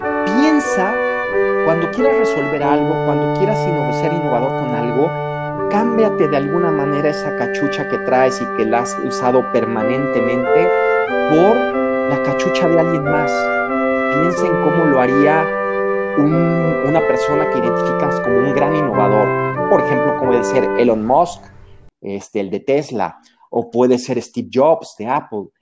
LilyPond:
<<
  \new Staff \with { instrumentName = "trumpet" } { \time 4/4 \tempo 4 = 92 d''2. e''4 | fis''1~ | fis''8 d''2.~ d''8~ | d''2. e''4 |
f''4 g''4 e''2 | f''4 e''4 d''2~ | d''4 e''2 d''4~ | d''4 c''4 d''4 b'4 | }
  \new Staff \with { instrumentName = "horn" } { \time 4/4 a'4 b'2 a'4~ | a'1~ | a'8 b'2.~ b'8~ | b'2. c''4~ |
c''4 d''4 c''2 | d''4 c''2 b'4~ | b'4 c''2. | b'4 g'4 a'4 g'4 | }
  \new Staff \with { instrumentName = "trombone" } { \time 4/4 fis'2 g'4 cis'4 | d'1~ | d'4. g'2~ g'8~ | g'1 |
a'4 g'2.~ | g'2 a'4 g'4~ | g'2 a'2 | g'8 f'8 e'4 d'2 | }
  \new Staff \with { instrumentName = "tuba" } { \time 4/4 d'4 b4 g4 a4 | d1~ | d8 g2.~ g8~ | g2. c'8 b8 |
a4 b4 c'2 | b4 c'4 f4 g4~ | g4 c'8 b8 a8 g8 f4 | g4 c4 fis4 g4 | }
>>